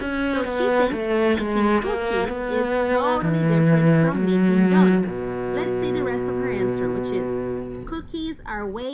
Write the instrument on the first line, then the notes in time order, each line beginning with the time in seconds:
cello
0.00 C#4
0.44 B3
0.91 A3
1.38 G#3
1.82 A#3
2.28 B3
3.21 E3
4.12 F#3
5.06 B2